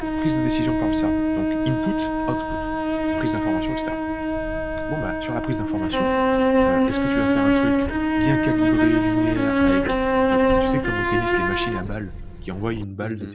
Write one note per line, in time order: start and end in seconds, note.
0.00 5.90 D#4
5.92 6.90 C4
6.90 7.88 C#4
7.89 9.36 D#4
9.36 9.85 C#4
9.88 10.83 C4
10.83 11.81 F4